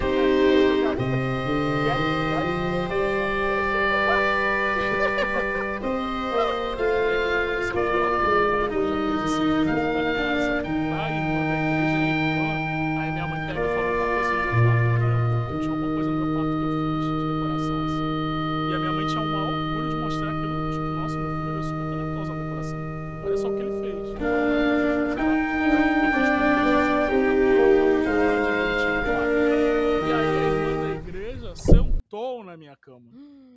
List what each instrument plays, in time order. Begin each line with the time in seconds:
0.00 tuba C4, cello D#4, viola G4, oboe C5
0.96 tuba C3, cello G4, viola C5, oboe D#5
1.45 tuba D3
1.94 tuba D#3
2.43 tuba F3
2.89 tuba G3, oboe D5
3.87 viola B4
5.81 tuba C4, viola C5, oboe D#5
6.31 tuba A#3
6.76 tuba A3, cello F4, oboe F5
7.74 tuba A#3, viola A#4, oboe D5
8.24 tuba G#3
8.69 tuba G3, cello D#4, oboe D#5
9.21 tuba D#3
9.66 tuba A#3, oboe F5
10.16 cello D4
10.63 tuba D#3, cello D#4, oboe G5
13.53 tuba A#3, cello F4, oboe D5
14.51 tuba A#2
15.00 oboe D#5
15.47 tuba D#3, cello G4
23.22 tuba G3
24.19 tuba A#3, cello D4, oboe F5
25.16 tuba D#4, cello D#4, oboe G5
25.64 tuba D4
26.11 tuba C4, cello D4, viola D5
26.62 tuba B3
27.08 tuba C4, cello D#4, viola G4
27.55 tuba A#3
28.05 tuba G#3, viola C5, oboe F5
29.04 tuba A#3, cello D4, viola A#4
29.50 oboe D#5
29.98 tuba D#3, cello G4